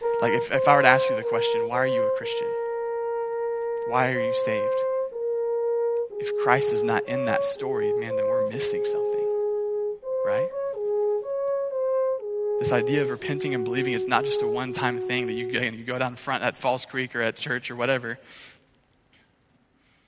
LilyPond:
\new Staff \with { instrumentName = "horn" } { \time 4/4 \tempo 4 = 123 ais'4 c''4. ais'4 c''8~ | c''8 ais'2.~ ais'8~ | ais'8 c''2 ais'4.~ | ais'8 gis'2 cis''4 gis'8~ |
gis'8 c''4 gis'2~ gis'8~ | gis'8 c''4 cis''8 gis'4 cis''4 | c''4 gis'2 fis'4~ | fis'4 gis'4 fis'2 | }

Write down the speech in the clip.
like, if, if I were to ask you the question, why are you a Christian? Why are you saved? If Christ is not in that story, man, then we're missing something, right? This idea of repenting and believing is not just a one time thing that you go, you go down front at Falls Creek or at church or whatever.